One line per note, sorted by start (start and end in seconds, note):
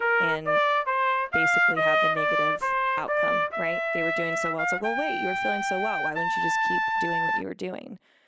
0.00 0.41 A#4
0.45 0.86 D5
0.86 1.29 C5
1.32 1.75 F5
1.75 2.15 D#5
2.15 2.59 D5
2.61 3.05 C5
3.07 3.51 D5
3.51 4.58 E5
4.58 4.80 F5
4.83 6.14 G5
6.14 7.42 A5